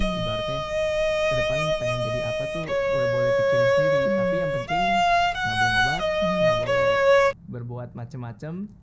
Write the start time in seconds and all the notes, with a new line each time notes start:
0.00 D#5
2.67 C#5
4.67 F5
5.34 F#5
5.98 D#5
6.66 C#5